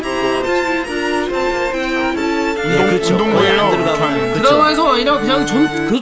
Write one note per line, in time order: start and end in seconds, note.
0.00 0.42 E4
0.00 0.44 G4
0.00 0.86 C5
0.00 0.43 A#5
0.43 0.64 F4
0.43 0.87 F4
0.43 0.84 A5
0.64 0.85 E4
0.84 1.29 D4
0.84 1.72 F4
0.84 1.27 A#4
0.84 1.26 A#5
1.27 1.50 C4
1.27 1.91 C5
1.27 1.73 A5
1.50 1.71 A#3
1.72 2.14 C4
1.72 2.55 E4
1.72 2.15 G5
1.96 2.15 A#4
2.14 2.55 C#4
2.14 5.93 A4
2.14 2.56 A5
2.55 2.97 D4
2.55 2.98 F5
2.97 5.09 A3
2.97 5.08 C#4
2.97 5.10 E5
5.09 5.93 D3
5.09 5.72 D4
5.09 5.93 F#5
5.72 5.93 E4